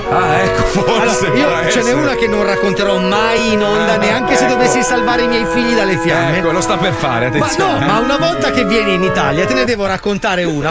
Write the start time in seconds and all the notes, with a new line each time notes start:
0.00 A#3 F#4 C#5 F#5
0.37 E5
0.68 B3 B4
0.75 D#5
2.09 A#3 C#5
2.76 B3 B4 D#5
3.11 A#3
3.45 G#3 G#4
3.83 F#3 E5
4.17 E3 F#4 F#5
4.54 D#3
4.84 E3 E4 G#5
6.24 E4
6.56 F#5
6.93 G#5
7.27 D#4
7.62 C#4 D#4 D#5
7.94 C4
8.30 C#4 G#4 E5
8.66 C#5
8.98 F#3 A4 D#5
9.33 G#3 G#4 C5
9.49 F#4